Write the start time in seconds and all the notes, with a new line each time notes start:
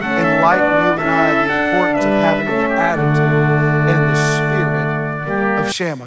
0.00 A3 C#4 A4 F#5
0.23 E5
0.47 B3 D4 F#4 D5
0.97 C#4 E4 A4 E5
1.48 D4 F#5
1.93 G3 B4 E5
2.44 A3 C#4 A4
2.68 G4
2.92 D3 A3 F#4 D5
5.24 G3 A#3 G4